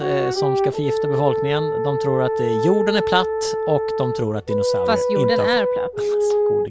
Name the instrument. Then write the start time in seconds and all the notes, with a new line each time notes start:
horn
0.00 F#4
0.34 G4
0.73 A4
4.47 B4
5.93 G#4